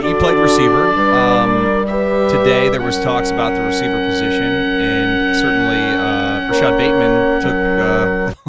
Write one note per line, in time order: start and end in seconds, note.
0.00 0.94 D3
0.00 1.85 D4
0.00 0.93 F#4
0.00 1.86 D5
0.95 2.79 G3
0.95 1.41 B4
1.42 1.88 A#4
1.86 2.79 G4
1.86 2.80 B4
1.86 2.78 E5
2.78 6.48 F#3
2.78 8.33 C#4
2.78 6.47 A#4
2.78 8.32 F#5
6.47 7.41 A#3
6.47 7.39 C#5
7.42 8.33 F#3
7.42 8.33 A#4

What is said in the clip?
you played receiver. Um, today there was talks about the receiver position, and certainly uh, Rashod Bateman took uh, a